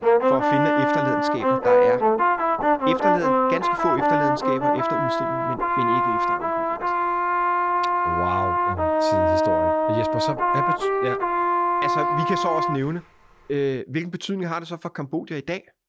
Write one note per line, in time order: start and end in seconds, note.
0.01 0.20 A#3
0.20 0.39 C4
0.39 1.39 D4
1.41 1.61 C4
1.63 1.99 B3
1.99 2.18 A3
2.18 2.38 F4
2.38 2.58 E4
2.61 2.79 D4
2.79 2.99 C4
3.00 3.20 D4
3.20 3.60 C4
3.61 3.78 F4
3.78 3.98 E4
4.00 4.40 D4
4.41 4.60 C4
4.60 4.78 D4
4.78 5.58 E4
5.60 6.40 F4
6.40 6.80 E4
6.80 8.77 F4
8.77 10.37 D#4
10.39 10.79 F4
10.80 11.20 G4
11.20 12.80 F4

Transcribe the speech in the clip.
for at finde efterladenskaber. Der er efterladen, ganske få efterladenskaber efter udstillingen, men, men ikke efter Angkor Wat. Wow, en sidehistorie. Og Jesper, så hvad bet- ja, Altså, vi kan så også nævne, øh, hvilken betydning har det så for Kambodja i dag?